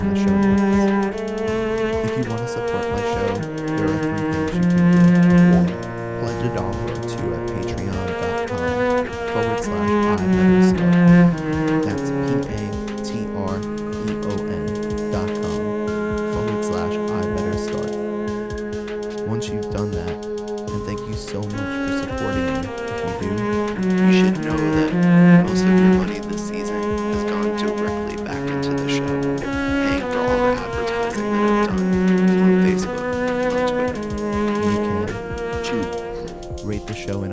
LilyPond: \new Staff \with { instrumentName = "cello" } { \time 4/4 \tempo 4 = 53 g4 a4 ais4 dis4 | f4 ais,2 ais8 b8 | ais8 gis8 fis8 f8 dis8 cis8 gis4~ | gis1~ |
gis2. cis'8 c'8 | ais8 gis8 fis8 dis8 f8 fis8 gis4~ | gis4 cis4 cis'8 b8 ais8 gis8 | fis4 b4 gis4 ais4 | }